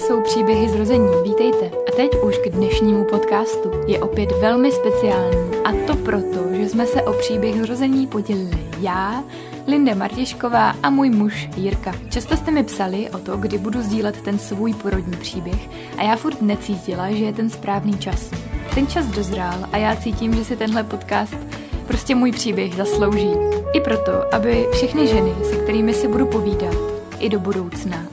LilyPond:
\new Staff \with { instrumentName = "horn" } { \time 4/4 \tempo 4 = 71 a'4 b'8 a'8 b'4 a'4~ | a'4 b'4. a'16 g'16 fis'4 | b'4 a'2.~ | a'1~ |
a'1~ | a'1~ | a'2. gis'4 | cis''4 b'8 a'8 gis'2 | }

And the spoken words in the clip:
jsou příběhy zrození, vítejte. A teď už k dnešnímu podcastu. Je opět velmi speciální a to proto, že jsme se o příběh zrození podělili já, Linda Martišková a můj muž Jirka. Často jste mi psali o to, kdy budu sdílet ten svůj porodní příběh a já furt necítila, že je ten správný čas. Ten čas dozrál a já cítím, že si tenhle podcast prostě můj příběh zaslouží. I proto, aby všechny ženy, se kterými si budu povídat, i do budoucna,